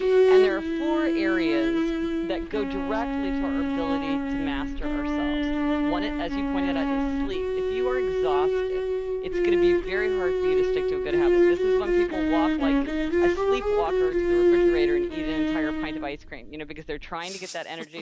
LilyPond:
\new Staff \with { instrumentName = "viola" } { \time 4/4 \tempo 4 = 119 fis'4 e'2.~ | e'4 cis'2.~ | cis'4. d'2~ d'8~ | d'8 cis'2 fis'4.~ |
fis'2~ fis'8 f'4 fis'8~ | fis'2 f'4 fis'8 f'8 | dis'4 cis'8 dis'8 f'8 g'8 gis'8 fis'8 | f'2 dis'2 | }